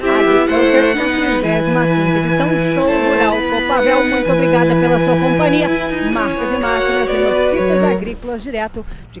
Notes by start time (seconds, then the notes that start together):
0.00 C4 E4 G4 E5
0.24 B3
0.47 A3 C5 F#5
0.94 B3 D#4 B4
1.43 E3 E4 G#5
2.85 A3 C5 A5
3.29 B3 B4 B5
3.77 D#4 F#5
4.24 E3 E4 G#5
5.67 E4
5.90 D#4
6.13 C#4 C#5
6.37 B3
6.61 A#3 F#4 F#5
7.07 B3 D5
7.33 B4
7.55 F#3 C#5
7.79 A#4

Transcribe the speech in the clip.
Agriculture na 35ª edição Show Rural Copavel. Muito obrigada pela sua companhia. Marcas e máquinas e notícias agrícolas direto de